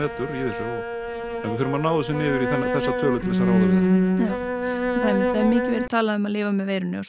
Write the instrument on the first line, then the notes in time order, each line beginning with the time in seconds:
cello
0.00 A#3
2.12 B3
3.22 F#3
4.28 B3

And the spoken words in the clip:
vetur í þessu og, en við þurfum að ná þessu niður í þessa tölu til þess að ráða við það. Já, og það er, það er mikið verið talað um að lifa með veirinu og